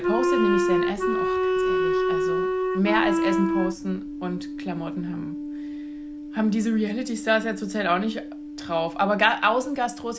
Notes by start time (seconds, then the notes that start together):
0.00 F4
0.97 F#4
2.82 E4
3.73 D4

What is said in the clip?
postet, nämlich sein Essen. Och, ganz ehrlich, also mehr als Essen posten und Klamotten haben, haben diese Reality-Stars ja zurzeit auch nicht drauf. Aber Außengastro ist